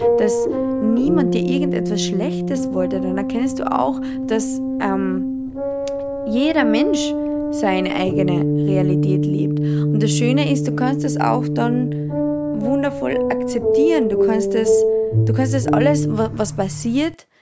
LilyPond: \new Staff \with { instrumentName = "tuba" } { \time 4/4 \tempo 4 = 119 ais4 c'4 f2~ | f4 c'2.~ | c'2. cis'4~ | cis'4 d'2. |
d1~ | d1 | d'4 cis'4 b4 a4 | g4 a4 a,4 d4 | }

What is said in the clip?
dass niemand dir irgendetwas Schlechtes wollte. Dann erkennst du auch, dass ähm, jeder Mensch seine eigene Realität lebt. Und das Schöne ist, du kannst das auch dann wundervoll akzeptieren. Du kannst das, du kannst das alles, was passiert,